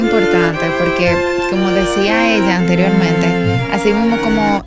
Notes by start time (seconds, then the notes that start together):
0.00 D4 F4 A4 F5
0.52 E4 G4 C5 G5
1.03 F4 A5
1.51 A#3 D5 G5
2.05 C4 E4 C5
2.30 A#4
2.57 F3 C4 A4 F5
3.58 A#3 C#4 A#4
4.09 D#3 F#5